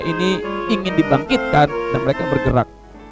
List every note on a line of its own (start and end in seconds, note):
0.00 0.41 G#3
0.00 0.41 D#4
0.00 0.84 G#4
0.00 0.41 C5
0.41 0.63 G3
0.41 0.83 F4
0.41 0.83 C#5
0.64 0.83 F3
0.83 1.23 G3
0.83 1.03 D#4
0.83 1.27 A#4
0.83 1.25 D#5
1.03 1.24 D4
1.23 1.65 A3
1.23 1.69 C4
1.23 1.66 C5
1.23 1.67 F5
1.66 2.10 A#3
1.66 2.10 F4
1.66 2.08 A#4
1.66 2.09 C#5
2.10 2.51 C4
2.10 2.51 D#4
2.10 2.51 C5
2.10 2.51 A5